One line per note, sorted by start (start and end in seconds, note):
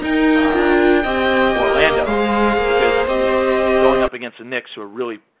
0.00 0.51 D#4
0.00 0.52 D#4
0.00 1.03 A#4
0.00 2.04 G5
0.52 1.04 D4
0.52 1.03 F4
1.03 1.55 C4
1.03 2.06 G4
1.03 2.04 D#5
1.55 2.06 A#3
2.04 2.56 G#3
2.04 3.08 G#4
2.04 4.08 C5
2.04 3.06 F5
2.56 3.07 A#3
3.07 4.08 C4
3.07 4.08 G4
3.07 4.08 D#5